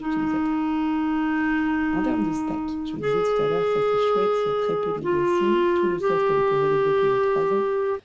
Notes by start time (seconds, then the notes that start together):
0.00 D#4
3.00 G#4
5.02 F4
6.00 G4